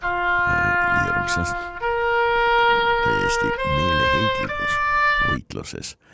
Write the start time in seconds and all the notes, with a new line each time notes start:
0.02 F4
1.80 A#4
3.57 C5
4.48 D5